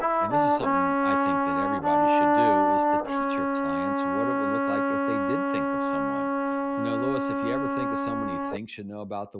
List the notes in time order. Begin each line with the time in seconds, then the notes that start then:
0.00 E4
0.29 D4
0.63 C#4
1.82 D4
3.05 C#4